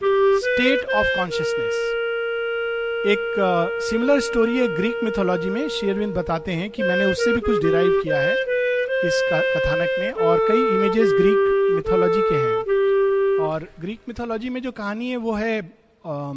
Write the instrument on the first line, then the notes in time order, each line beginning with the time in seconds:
clarinet
0.01 G4
0.41 B4
0.86 C5
1.27 A#4
6.78 C5
7.17 A#4
7.41 G#4
7.61 G4
8.06 C5
8.46 B4
8.87 C5
10.15 A4
10.97 G4
11.84 A4
12.66 G4